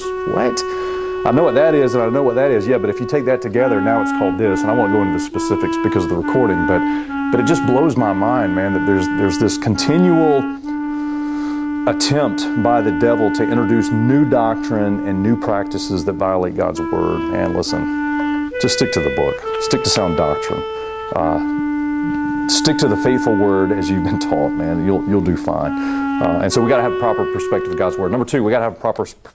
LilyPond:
\new Staff \with { instrumentName = "clarinet" } { \time 4/4 \tempo 4 = 68 fis'1 | cis'4 d'4 e'4 d'4 | cis'4 d'2 cis'4 | d'1~ |
d'2. e'4 | d'4 b'4 a'2 | d'1~ | d'4 cis'4 fis'2 | }